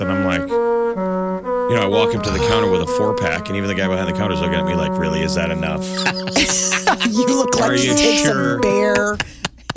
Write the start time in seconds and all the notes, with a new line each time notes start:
0.00 C#4
0.48 A#3
0.94 F#3
1.42 B3
1.90 A#3
2.14 G#3
2.36 A#3
2.84 B3
3.33 G#3
3.81 F#3
7.14 B3
7.61 C#4
7.86 D4
8.34 C#4
8.55 B3